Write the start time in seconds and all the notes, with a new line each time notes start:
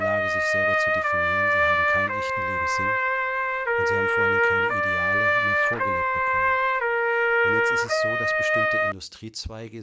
0.00 D#5
1.03 D5
2.09 C5
3.66 A#4
4.69 D5
5.79 C5
6.80 A#4
7.89 D#5